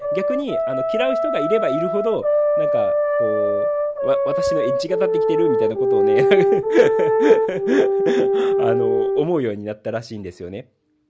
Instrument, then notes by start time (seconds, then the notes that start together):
horn
0.00 D5
0.47 E5
2.22 D5
3.96 C#5
4.89 A4
5.74 G4
6.62 A4
7.51 G4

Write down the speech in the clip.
逆に、あの、嫌う人がいればいるほど、なんか、こう、わ、私のエッジが立ってきてるみたいなことをねあの、思うようになったらしいんですよね。